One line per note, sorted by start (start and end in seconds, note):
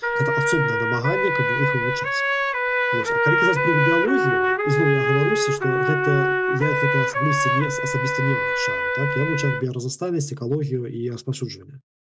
0.02 1.03 A#4
1.03 2.04 B4
2.04 2.53 C#5
2.53 3.04 B4
3.05 3.55 A#4
3.55 4.06 B4
4.07 4.57 F#4
4.57 5.59 G#4
5.60 6.60 F#4
6.60 7.11 B4
7.13 7.60 C#5
7.60 9.63 B4